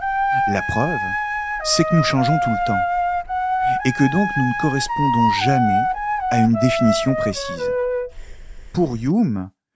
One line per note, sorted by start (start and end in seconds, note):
0.00 0.53 G5
0.53 1.60 G#5
1.60 2.14 D#5
2.15 3.23 F5
3.27 3.78 F#5
3.78 4.86 G#5
4.88 5.39 A#5
5.39 5.93 F#5
5.93 6.19 G#5
6.19 6.46 F#5
6.53 7.05 E5
7.05 7.32 D#5
7.34 7.57 C#5
7.57 8.11 B4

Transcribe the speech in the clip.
La preuve, c'est que nous changeons tout le temps, et que donc nous ne correspondons jamais à une définition précise. Pour Hume,